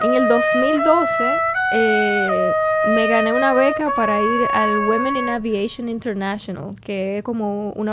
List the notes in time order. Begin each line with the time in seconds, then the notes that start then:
0.00 D#5
0.77 E5
1.54 F#5
2.28 D#5
3.86 C#5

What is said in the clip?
en el 2012 eh, me gané una beca para ir al Women in Aviation International, que es como una